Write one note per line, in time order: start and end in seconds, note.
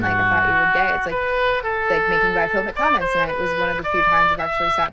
0.00 1.09 F#4
1.10 1.63 B4
1.63 2.72 A4
2.75 3.00 D5
3.00 3.27 C5
3.27 3.82 B4
3.83 4.38 D5
4.38 4.89 E5